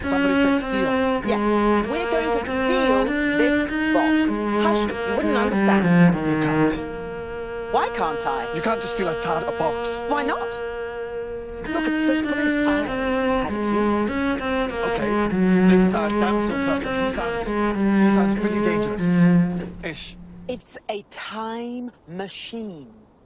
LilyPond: \new Staff \with { instrumentName = "cello" } { \time 4/4 \tempo 4 = 98 cis'4 c'4 gis4 ais4 | c'4 d'4 dis'4 gis4 | ais8 gis8 g8 f8 dis4 ais4~ | ais1~ |
ais2. dis'4 | d'4 c'4 gis4 cis'8 c'8 | ais8 gis8 fis4 gis4 cis'8 c'8 | ais8 gis8 g4 gis4 f4 | }